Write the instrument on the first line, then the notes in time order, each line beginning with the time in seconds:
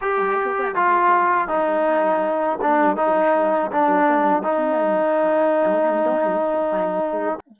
trombone
0.01 G4
0.75 F4
1.47 D#4
2.61 D4
2.96 D#4
3.71 D4
4.42 D#4